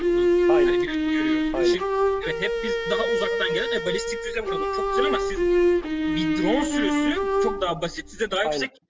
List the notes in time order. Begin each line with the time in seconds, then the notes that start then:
0.00 F4
0.86 D#4
1.55 F4
1.79 G4
2.22 A#4
4.45 G4
5.36 F4
5.84 D#4
6.70 D4
7.15 G4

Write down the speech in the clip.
Olduğunu Aynen. Hani biraz görüyoruz. Aynen. İşin evet hep biz daha uzaktan gelen e, balistik füze vuralım. Çok güzel ama siz bir drone sürüsü çok daha basit. Size daha Aynen. yüksek